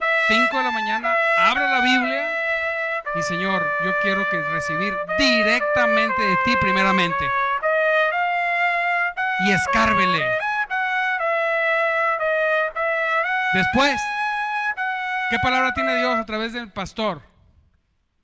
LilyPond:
\new Staff \with { instrumentName = "trumpet" } { \time 4/4 \tempo 4 = 118 e''4 a''4 e''4 fis''4 | e''2 d''2~ | d''2 dis''4 d''4 | c''2 cis''4 dis''4 |
f''2 fis''4 cis''4 | dis''8 gis''8 fis''4 e''2 | dis''4 e''4 fis''4 gis''4~ | gis''4 fis''2 e''4 | }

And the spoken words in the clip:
5 de la mañana, abra la Biblia y Señor, yo quiero que recibir directamente de ti primeramente. Y escárvele. Después, ¿qué palabra tiene Dios a través del pastor?